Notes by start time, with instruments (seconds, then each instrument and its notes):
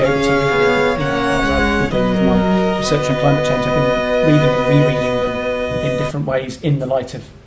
0.00 cello C#4, viola G#4, violin C#5 F5
0.50 cello B3
0.97 cello A#3, viola C#4, violin F#5
1.42 cello G#3
1.90 cello F#3, viola F#4, violin B4 D#5
2.14 violin A#4
2.83 cello B3, violin B4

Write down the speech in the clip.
able to read in, you know, as I've been doing with my research on climate change, I've been reading and rereading them in different ways in the light of